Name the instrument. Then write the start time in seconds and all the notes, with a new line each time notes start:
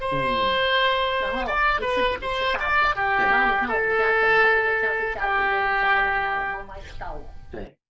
oboe
0.00 C5
1.46 D5
1.80 B4
2.21 C5
2.59 D5
2.95 G4
3.68 A4
5.19 G4